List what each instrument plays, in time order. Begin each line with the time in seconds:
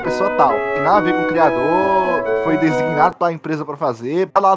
0.00 tuba B3, trombone D#4, horn F#4, trumpet B4
0.26 horn B4
0.45 tuba C#4, trombone G#4, horn C#5, trumpet E5
0.92 tuba D#4, trombone F#4, horn B4, trumpet F#5
1.35 trombone E4, tuba E4, trumpet G#5
1.59 tuba D#4
1.80 tuba C#4, horn C#5
2.03 tuba B3
2.24 tuba A3, trumpet F#5
2.46 tuba F#3
2.66 tuba B3, trombone D#4, horn B4
2.89 horn A4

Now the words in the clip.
pessoa tal. Tem nada a ver com o criador, foi designado pela empresa pra fazer, pra lá